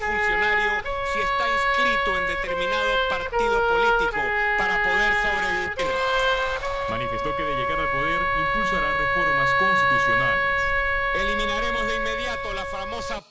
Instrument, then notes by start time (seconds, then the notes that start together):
oboe
0.00 G#4
0.84 C#5
2.46 C5
3.32 A#4
4.12 G#4
5.76 C5
6.61 C#5